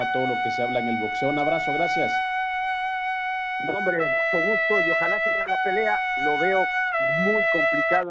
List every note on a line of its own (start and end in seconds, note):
0.00 3.99 F#5
3.99 5.45 E5
5.47 6.92 F#5
6.92 8.02 E5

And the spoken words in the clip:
a todo lo que se habla en el boxeo. Un abrazo, gracias. No, hombre, mucho gusto y ojalá sea la pelea. Lo veo muy complicado